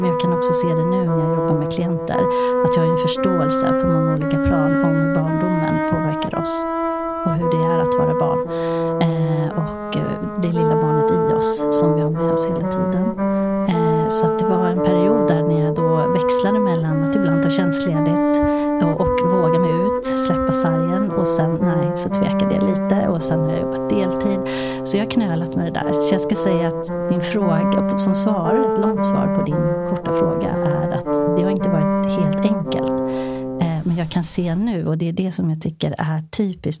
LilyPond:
\new Staff \with { instrumentName = "bassoon" } { \time 4/4 \tempo 4 = 57 b4 e4 b4 c'4 | cis'4 dis'4 e'4 b4 | e4 gis4 a4 d8 e8 | fis8 g8 a4 d4 b4 |
cis'4 d'4 b4 c'4 | e8 f8 g4 c2~ | c8 d8 e8 f8 g4 a8 g8 | f8 e8 f8 d8 g4 c4 | }